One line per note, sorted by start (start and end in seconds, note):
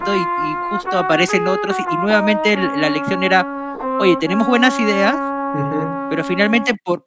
0.00 0.84 F4
0.86 1.28 F#4
1.28 1.69 G#4
1.69 1.86 F#4
1.86 2.07 F4
2.11 2.52 D#4
2.52 3.79 C#4
3.81 4.23 C4
4.23 6.75 C#4